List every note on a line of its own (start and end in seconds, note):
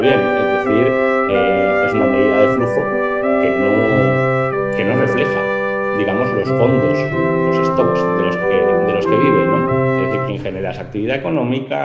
0.00 0.64 B3
0.00 7.11 G4
0.00 0.65 D5
0.00 0.65 G5
0.64 1.28 C4
0.64 1.27 C5
0.64 1.30 E5
1.27 1.94 B3
1.27 1.92 D5
1.33 1.94 F5
1.94 2.60 C4
1.94 2.57 C5
1.94 2.58 E5
2.57 2.90 G3
2.57 2.89 B4
2.57 3.22 D5
2.90 3.22 B3
2.90 3.56 D5
3.22 3.86 C4
3.22 4.51 E5
3.59 3.72 C5
3.72 3.88 B4
3.90 4.51 C3
3.90 4.54 C5
4.51 6.44 G3
4.51 6.45 B4
4.51 6.44 D5
6.44 6.76 C3
6.44 7.10 C5
6.44 7.74 E5
6.78 7.10 D3
7.10 7.75 E3
7.10 8.38 C4
7.10 7.74 G4
7.74 8.41 F3
7.74 8.39 A4
7.74 9.05 D5
8.38 8.71 G3
8.38 9.03 B3
8.38 10.33 G4
8.71 9.01 F3
9.01 9.66 E3
9.01 10.35 C4
9.01 9.67 C5
9.67 10.34 C3
9.67 10.31 E5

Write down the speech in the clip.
bien. Es decir, eh, es una medida de flujo que no, que no refleja, digamos, los fondos, los stocks de los que, de los que vive, ¿no? Es decir, quién genera esa actividad económica,